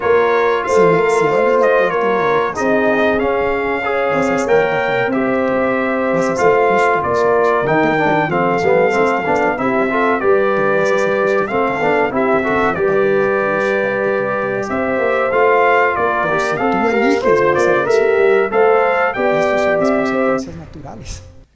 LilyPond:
<<
  \new Staff \with { instrumentName = "trumpet" } { \time 4/4 \tempo 4 = 94 cis''4 f''4. dis''8 cis''4 | dis''4 f''2 g''4 | e''2 f''4 d''4 | g''4 f''2 e''4 |
d''2 f''4 e''4 | d''2. e''4 | f''4 d''4 f''4 c''8 d''8 | e''4 f''4 g''4 e''4 | }
  \new Staff \with { instrumentName = "horn" } { \time 4/4 ais'4 c''8 ais'8 c''4 ais'4 | gis'2 cis''2 | c''2. ais'4~ | ais'4 a'2 g'8 a'8 |
b'2 a'4 g'8 a'8 | b'2. c''4~ | c''4 ais'4 a'8 g'8 f'4 | g'4 c''4 d''4. c''8 | }
  \new Staff \with { instrumentName = "trombone" } { \time 4/4 f'1 | dis'4 cis'4 gis'4 ais'4 | g'2 f'2 | dis'8 d'8 c'8 b8 c'8 d'8 e'8 f'8 |
g'2 c'8 d'8 e'8 fis'8 | g'1 | f'4. g'8 a'8 ais'8 c''4 | ais'4 a'4 g'2 | }
  \new Staff \with { instrumentName = "tuba" } { \time 4/4 ais4 a2 ais4 | c'4 cis'4. c'8 ais4 | c'2 a4 ais4 | dis4 f8 g8 a8 b8 c'4 |
g2 a8 b8 c'4 | g2. c'8 ais8 | a4 ais4 c'8 ais8 a8 ais8 | a8 g8 a4 b4 c'4 | }
>>